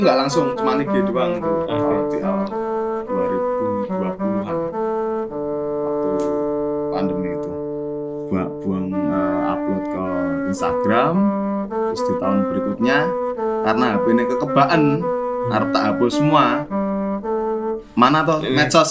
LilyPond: \new Staff \with { instrumentName = "bassoon" } { \time 4/4 \tempo 4 = 108 c'8 b8 a8 g8 f8 e8 d4 | g8 a4 b4. fis8 g8 | e8 a4 d2~ d8~ | d1 |
d'2 cis'4 b4 | g4 a8 b8 c'4 b4 | a4 b4 c'8 a8 b4 | cis'4 d'4 g4 a4 | }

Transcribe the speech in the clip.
nggak langsung cuma IG doang itu. Awal di awal 2020-an waktu pandemi itu. Buang, buang eh, upload ke Instagram terus di tahun berikutnya karena HP ini kekebaan Hmm. harap tak hapus semua. Mana tuh Ini- medsos